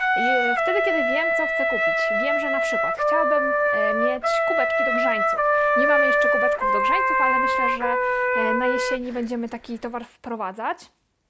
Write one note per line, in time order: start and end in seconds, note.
0.00 0.56 F#5
0.56 2.96 E5
2.98 4.18 D5
4.22 5.37 E5
5.37 6.57 D5
6.59 7.79 C5
7.80 9.00 B4